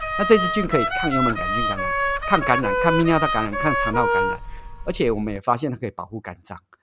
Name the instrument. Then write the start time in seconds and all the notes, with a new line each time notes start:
oboe
0.00 D#5
0.70 E5
0.90 F#5
1.10 E5
1.35 D#5
1.76 C#5
2.21 D#5
2.40 C#5
2.62 B4
3.04 D#5
3.52 C#5
3.93 A#4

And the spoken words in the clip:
那这支菌可以抗幽门杆菌感染、抗感染、抗泌尿道感染、抗肠道感染，而且我们也发现它可以保护肝脏。